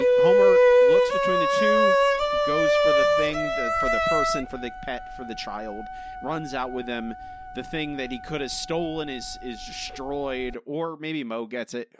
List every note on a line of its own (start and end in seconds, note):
0.00 1.09 B4
1.09 2.18 C#5
2.18 3.29 D5
3.33 4.42 E5
4.42 10.53 F#5